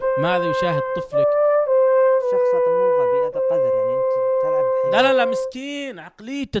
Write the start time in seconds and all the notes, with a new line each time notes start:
0.00 C5
1.12 D5
1.67 C5
2.21 B4
3.33 C5